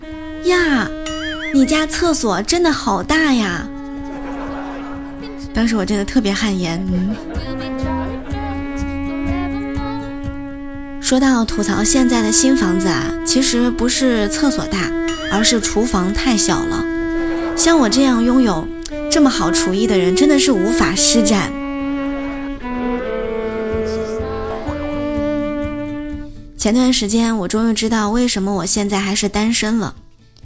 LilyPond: \new Staff \with { instrumentName = "viola" } { \time 4/4 \tempo 4 = 73 dis'2. cis'4~ | cis'1~ | cis'4 c'4 cis'2~ | cis'2 e'2~ |
e'4 dis'4 e'8 dis'8 e'4~ | e'2. d'8 e'8 | fis'4 e'8 d'8 cis'4. b8 | a2 d'2 | }